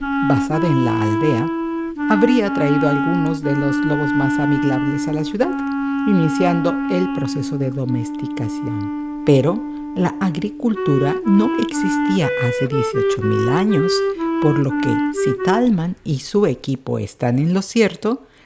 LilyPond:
\new Staff \with { instrumentName = "clarinet" } { \time 4/4 \tempo 4 = 123 cis'4 e'2. | d'4 cis'2 d'4~ | d'2. cis'4~ | cis'1 |
d'1~ | d'2 fis'4 e'4 | d'4 b'4 a'8 g'8 fis'4 | g'4 e'4 d'4 g'8 fis'8 | }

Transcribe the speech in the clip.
basada en la aldea, habría traído a algunos de los lobos más amigables a la ciudad, iniciando el proceso de domesticación. Pero la agricultura no existía hace 18.000 años, por lo que si Talman y su equipo están en lo cierto,